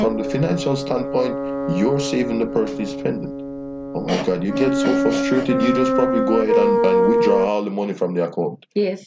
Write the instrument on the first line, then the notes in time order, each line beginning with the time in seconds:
bassoon
0.00 C#3
4.46 C#4
5.46 C4
6.47 A#3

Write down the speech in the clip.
from the financial standpoint you're saving the person is spending oh my god you get so frustrated you just probably go ahead and, and withdraw all the money from the account Yes.